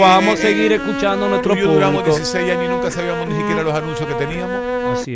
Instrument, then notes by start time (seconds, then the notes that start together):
cello
0.00 E4
0.36 D#4
0.77 C#4
1.08 B3
1.44 A#3
2.19 B3
2.92 A#3
3.26 G#3
3.61 A#3
4.33 B3